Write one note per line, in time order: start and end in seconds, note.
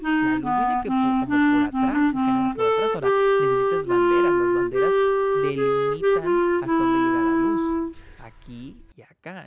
0.00 0.41 D#4
0.41 0.84 B3
0.85 1.26 C4
1.26 1.69 D4
1.69 1.91 C4
1.91 2.12 D4
2.12 2.54 C4
2.55 2.98 A4
3.01 3.85 G4
3.85 4.70 F4
4.71 5.53 G4
5.53 5.96 G#4
6.00 6.21 G4
6.21 6.64 F4
6.64 7.92 E4